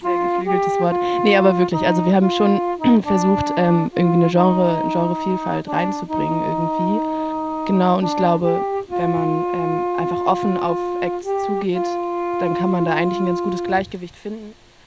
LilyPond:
\new Staff \with { instrumentName = "saxophone" } { \time 4/4 \tempo 4 = 139 f'4 g'4 f'2 | dis'4 f'4. dis'8 d'4~ | d'4 f'4 dis'2~ | dis'4 d'4 dis'2~ |
dis'2~ dis'8 d'4 g'8~ | g'8 f'2.~ f'8~ | f'2 g'4 f'4~ | f'1 | }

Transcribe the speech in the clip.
Sehr geflügeltes Wort. Nee, aber wirklich, also wir haben schon versucht, ähm, irgendwie eine Genre, Genrevielfalt reinzubringen irgendwie. Genau, und ich glaube, wenn man ähm, einfach offen auf Acts zugeht, dann kann man da eigentlich ein ganz gutes Gleichgewicht finden.